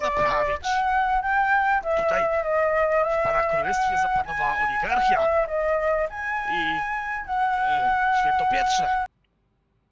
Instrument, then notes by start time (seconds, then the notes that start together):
flute
0.00 D5
0.62 F#5
1.21 G5
1.83 E5
2.43 D#5
3.03 E5
3.62 F#5
4.25 G#5
4.88 F#5
5.16 E5
5.47 D#5
6.09 G#5
7.25 F#5